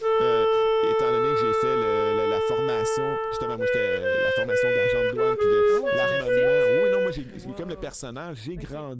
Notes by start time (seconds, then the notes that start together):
0.00 A4
3.58 B4
4.01 C5
4.47 B4
5.15 A4
5.36 G#4
5.82 C#5
6.25 B4